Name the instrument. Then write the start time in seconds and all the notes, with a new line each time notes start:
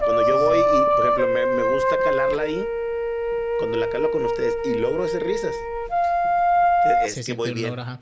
flute
0.00 D5
1.17 C5
2.37 A#4
5.89 F5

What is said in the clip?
Cuando yo voy y, por ejemplo, me, me gusta calarla ahí cuando la calo con ustedes y logro hacer risas, es que voy bien.